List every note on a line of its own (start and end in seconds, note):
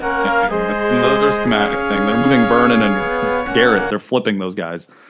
0.00 0.49 A#3
0.00 0.48 C#4
0.00 0.50 A#4
0.00 0.24 F#5
0.24 0.49 F5
0.48 1.47 G#3
0.48 3.43 G#4
0.48 1.47 C5
0.48 1.47 D#5
1.47 2.96 C#4
1.47 3.91 C#5
1.47 3.44 F5
2.97 3.46 B3
3.44 3.91 A#3
3.44 3.91 C#4
3.44 3.91 F#5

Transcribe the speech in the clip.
thing. That's another schematic thing. They're moving Vernon and Garrett. They're flipping those guys,